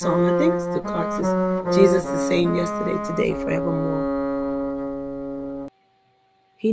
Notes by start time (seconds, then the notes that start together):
0.00 F3
0.83 G#3
1.21 F#3
1.64 F3
2.02 C#3
2.43 G#3
3.27 C#3